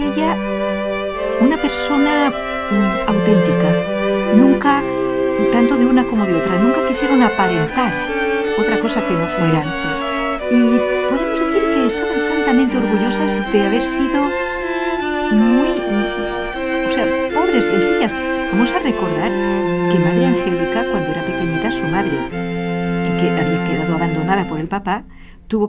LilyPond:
<<
  \new Staff \with { instrumentName = "violin" } { \time 4/4 \tempo 4 = 78 d''2 f''4 e''4 | d''2 c''2 | e''4 fis''4 g''4 fis''8 e''8~ | e''8 fis''8 e''8 d''4 e''4 fis''8~ |
fis''8 g''2 a''4.~ | a''8 g''2 f''4 g''8~ | g''8 a''2 g''4.~ | g''4 f''2. | }
  \new Staff \with { instrumentName = "violin" } { \time 4/4 b'4. c''8 d''4. c''8~ | c''4 b'4 g'2 | c''2 b'8 a'4 b'8~ | b'8 cis''4 b'4. a'4~ |
a'8 ais'4 c''2 d''8~ | d''4. c''4 a'4 c''8~ | c''1~ | c''8 ais'8 a'2. | }
  \new Staff \with { instrumentName = "viola" } { \time 4/4 g'2.~ g'8 a'16 ais'16 | a'4 g'8 f'8 e'2 | g'4 a'4 d'2~ | d'8 cis'4 fis'4 e'4 d'8~ |
d'4. e'4 f'4.~ | f'4. e'4 f'4 e'8~ | e'8 f'2. e'8~ | e'4 c'2. | }
  \new Staff \with { instrumentName = "cello" } { \time 4/4 g4. a8 b4 c'4 | f4 g4 c2 | c'4 b8 a8 b8 cis'8 d'8 cis'8 | b8 ais4 b4 cis'4 d'8~ |
d'8 g4 c'4 f'8 e'8 d'8 | c'8 ais4 c'4 d'4 c'8 | ais8 a8 g8 f4 c'4 c8~ | c4 f2. | }
>>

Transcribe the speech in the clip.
ella una persona mm, auténtica, nunca, tanto de una como de otra, nunca quisieron aparentar otra cosa que no fueran. Y podemos decir que estaban santamente orgullosas de haber sido muy, o sea, pobres, sencillas. Vamos a recordar que Madre Angélica, cuando era pequeñita, su madre que había quedado abandonada por el papá, tuvo